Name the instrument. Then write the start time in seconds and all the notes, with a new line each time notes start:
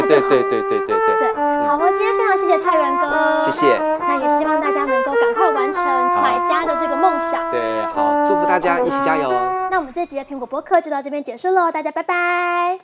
trombone
0.00 G4
0.90 A4
1.35 D4
1.79 G4
2.64 F4
3.12 D#4
3.57 F4
3.77 D#4
4.00 F4
4.21 D4
4.44 D#4
4.63 G4
4.86 C5
5.11 A#4
5.35 A4
5.55 G4
5.75 F4
6.65 E4
7.95 D4
8.66 C#4
8.75 B3
8.86 C#4
9.29 F#4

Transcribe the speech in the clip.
对对对对对对对。对，好，我今天非常谢谢太原哥，谢谢。那也希望大家能够赶快完成买家的这个梦想。对，好，祝福大家一起加油。那我们这集的苹果播客就到这边结束喽，大家拜拜。